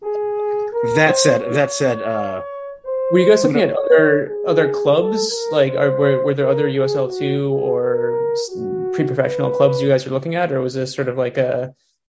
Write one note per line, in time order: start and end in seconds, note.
0.02 0.72 G#4
0.72 1.06 A#4
1.06 1.39 C5
1.39 2.80 C#5
2.84 3.54 C5
3.54 4.25 C#5
4.26 4.96 G#4
4.96 5.29 A4
5.29 5.65 A#4
5.65 6.36 C5
6.39 6.73 A#4
6.73 7.04 G#4
7.04 7.40 F#4
7.45 7.79 G#4
7.79 8.48 A#4
8.48 9.18 F#4
9.19 9.90 B4